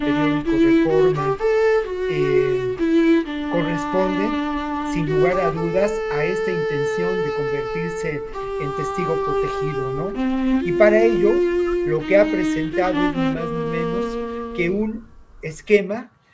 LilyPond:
\new Staff \with { instrumentName = "viola" } { \time 4/4 \tempo 4 = 130 d'4 e'4 fis'8 g'8 a'4 | fis'2 e'4 d'4~ | d'2. fis'8 g'8 | a'1~ |
a'2 g'2~ | g'2 c'4 f'4~ | f'2 dis'4. f'16 dis'16 | d'8 c'8 ais2. | }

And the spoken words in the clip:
periódico Reforma eh, corresponden sin lugar a dudas a esta intención de convertirse en testigo protegido, ¿no? Y para ello, lo que ha presentado es ni más ni menos que un esquema